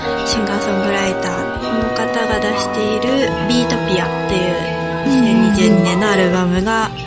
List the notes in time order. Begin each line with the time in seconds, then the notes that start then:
0.00 A#3 C#4 C#5 F#5
1.58 B3 F#4 B4 D#5
3.19 E3 E4 G#5
5.58 A3 C#5 E5
5.98 G#3 B4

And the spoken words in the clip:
シンガーソングライター。この方が出しているビートピアっていう 2022年のアルバムが、